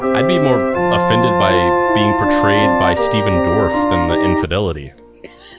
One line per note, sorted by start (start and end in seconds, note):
0.00 0.75 C4
0.00 0.73 G4
0.00 2.24 C5
0.00 0.74 E5
0.73 1.49 F3
0.73 2.95 F4
0.73 2.95 A5
1.49 1.86 F4
1.86 2.20 E4
2.20 2.57 D4
2.20 4.44 D5
2.60 2.96 C4
2.95 3.33 A#3
2.95 3.69 G4
2.95 4.43 A#5
3.33 3.70 C4
3.72 4.06 D4
3.72 4.08 F4
4.06 4.43 D#4
4.06 4.44 G4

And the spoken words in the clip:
I'd be more offended by being portrayed by Stephen Dorff than the infidelity.